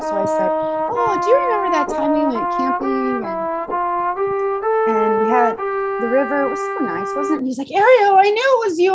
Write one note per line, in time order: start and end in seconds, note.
0.00 0.92 D#4
0.95 1.88 F4
1.90 2.34 D#4
2.34 2.80 F4
2.82 3.22 G4
3.22 3.68 E4
3.70 4.16 F4
4.16 4.62 G4
4.62 5.54 A4
5.58 7.39 G4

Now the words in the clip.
So I said, "Oh, do you remember that time we went camping and and we had the river? It was so nice, wasn't it?" And he's like, "Ariel, I knew it was you.